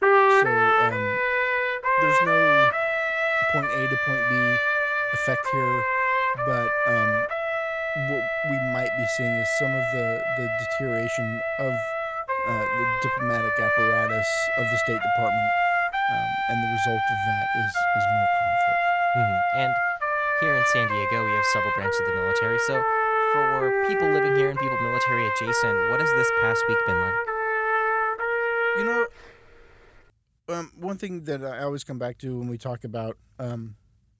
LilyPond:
\new Staff \with { instrumentName = "trumpet" } { \time 4/4 \tempo 4 = 66 g'8 a'8 b'4 c''8 d''8 e''4 | d''2 c''4 d''4 | e''1~ | e''4. c''4 d''4 e''8~ |
e''8 f''4 g''2 f''8~ | f''2 d''4 c''4 | ais'4 a'4 g'4 c''4 | ais'2 a'4 ais'4 | }